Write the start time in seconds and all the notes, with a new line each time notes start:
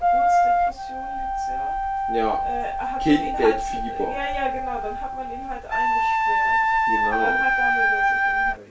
0.00 F5
0.69 G5
5.69 A5
7.11 G5